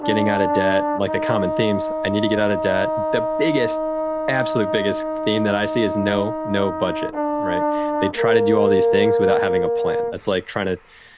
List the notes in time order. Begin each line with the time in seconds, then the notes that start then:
0.00 D4
1.03 D#4
7.12 D4
8.13 A#3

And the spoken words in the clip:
Getting out of debt, like the common themes, I need to get out of debt. The biggest, absolute biggest theme that I see is no, no budget, right? They try to do all these things without having a plan. That's like trying to,